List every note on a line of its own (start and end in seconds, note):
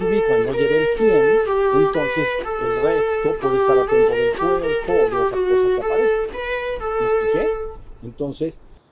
0.00 0.48 A4
0.53 0.97 A#4
0.97 1.46 A4
1.46 1.94 G4
1.94 2.42 B4
2.44 3.40 A4
3.41 3.88 G4
3.88 4.12 A4
4.12 4.36 A#4
4.37 4.61 G4
4.63 4.87 A#4
4.88 5.11 A4
5.11 5.32 G4
5.32 5.80 F#4
5.81 6.29 A4
6.33 6.79 B4
6.79 7.76 A4